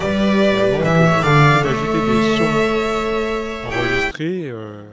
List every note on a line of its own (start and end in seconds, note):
0.00 0.82 G3
0.00 1.22 G4
0.00 1.04 B4
0.00 0.81 D5
0.83 1.23 E3
0.83 1.23 E5
1.04 1.21 C#5
1.21 1.64 D3
1.21 3.67 A4
1.21 1.62 D5
1.21 1.63 F5
1.63 3.70 A3
1.63 4.10 C#5
1.63 3.69 E5
3.67 4.11 E4
3.67 4.08 G4
3.67 4.11 G5